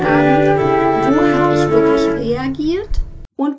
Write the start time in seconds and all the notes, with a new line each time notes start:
0.00 D3 D4 G4 B4
0.55 C#3 E4 A4
1.12 D3 D4 F4
1.67 A3 C#4 E4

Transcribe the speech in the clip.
Abend, wo habe ich wirklich reagiert und